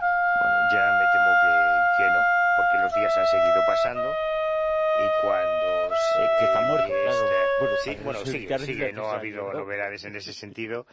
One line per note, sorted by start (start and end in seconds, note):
0.00 2.90 F5
2.90 3.89 E5
3.94 5.88 D#5
5.88 6.87 E5
6.88 7.86 C#5